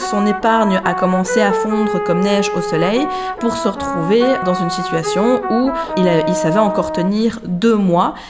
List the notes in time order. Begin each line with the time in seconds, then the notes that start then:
0.00 F#4
0.42 E4
0.83 F#4
1.27 B4
1.48 A4
1.69 G#4
2.95 F#4
3.37 E4
3.74 C#4
4.20 F#4
5.02 G#4
5.42 F#4
5.66 E4
5.87 D#4